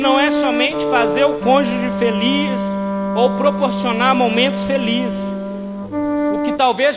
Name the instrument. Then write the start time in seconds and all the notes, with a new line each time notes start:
bassoon
0.00 D4
0.69 D3
1.39 G3
5.90 D4